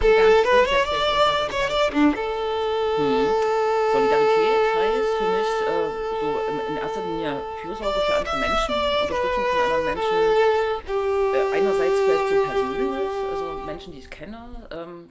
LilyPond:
\new Staff \with { instrumentName = "violin" } { \time 4/4 \tempo 4 = 140 a'4 b'8 cis''8 d''4. cis''8 | d''8 d'8 a'2.~ | a'1~ | a'1~ |
a'2~ a'16 d''4 e''8.~ | e''16 d''4 b'2 a'8.~ | a'4~ a'16 g'2~ g'8.~ | g'1 | }